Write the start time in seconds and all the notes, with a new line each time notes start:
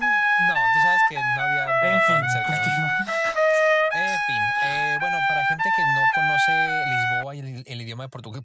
0.00 G#5
0.55 A5
1.14 G#5
1.38 F#5
1.66 E5
2.21 F#5
3.06 E5
3.35 D#5
3.90 G#5
5.00 G5
5.58 A5
6.12 G5
6.67 F#5